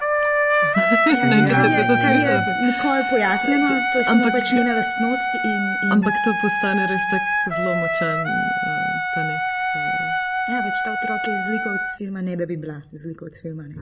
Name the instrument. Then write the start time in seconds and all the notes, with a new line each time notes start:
trumpet
0.00 D5
0.74 E5
1.09 F#5
1.51 G5
2.24 F#5
6.01 G#5
7.50 E5
8.24 F#5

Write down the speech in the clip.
Ja, ne, ja, ja, to je nikoli pojasnjeno, to je ampak, pač njena lastnost. In, in... Ampak to postane res tako zelo močan, uh, ta nek. Uh... Ja, pač ta otrok je zlikovec filma, ne da bi bila zlikovec filma.